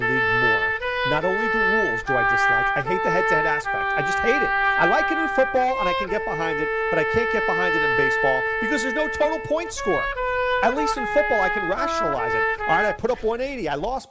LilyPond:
\new Staff \with { instrumentName = "oboe" } { \time 4/4 \tempo 4 = 148 a'2 b'4 a'4~ | a'4 g'2 a'4~ | a'4 g'2.~ | g'2 c''4 a'4~ |
a'1~ | a'1 | cis''4 b'4. a'8 gis'4~ | gis'4 e'4 a'4 gis'4 | }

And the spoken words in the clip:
league more. Not only the rules do I dislike, I hate the head to head aspect. I just hate it. I like it in football and I can get behind it, but I can't get behind it in baseball because there's no total point score. At least in football, I can rationalize it. All right, I put up 180. I lost,